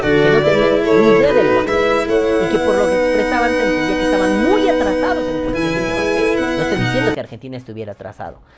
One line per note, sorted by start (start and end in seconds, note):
0.00 0.44 D3
0.00 0.42 F#4
0.00 0.41 A4
0.00 0.83 D5
0.42 0.85 G#3
0.42 1.24 E4
0.42 0.83 B4
0.83 1.64 A3
0.83 1.23 A4
0.83 1.25 C#5
1.25 1.65 D#4
1.25 1.65 F#4
1.25 1.67 B4
1.64 2.05 G#3
1.64 2.91 E4
1.64 2.06 B4
1.64 2.08 E5
2.07 2.47 A3
2.07 2.47 C#5
2.07 5.54 F#5
2.47 5.53 B3
2.47 6.96 B4
2.91 5.53 D#4
5.53 5.74 E3
5.53 6.75 E4
5.53 6.36 G#5
5.74 5.95 F#3
5.96 6.16 G#3
6.16 6.37 A3
6.36 6.76 B3
6.36 7.15 F#5
6.76 7.15 B2
6.76 7.15 D#4
6.99 7.15 A4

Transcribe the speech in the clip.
que no tenían ni idea del vapeo. Y que por lo que expresaban se entendía que estaban muy atrasados en cuestiones de vapeo. No estoy diciendo que Argentina estuviera atrasado,